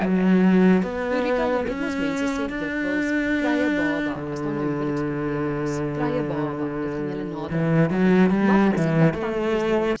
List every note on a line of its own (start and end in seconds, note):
0.00 0.82 F#3
0.82 1.66 B3
1.68 2.49 C#4
2.49 4.15 D4
4.15 7.48 D3
7.50 7.90 E3
7.90 8.30 F#3
8.30 8.72 G3
8.76 9.13 E3
9.13 9.96 A3